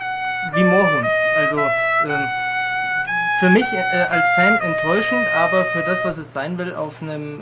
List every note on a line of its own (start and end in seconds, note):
0.00 0.51 F#5
0.52 1.02 D5
1.02 1.54 D#5
1.56 2.07 E5
2.08 3.06 F#5
3.06 3.57 G#5
3.60 4.11 F#5
4.11 4.60 F5
4.60 6.14 D#5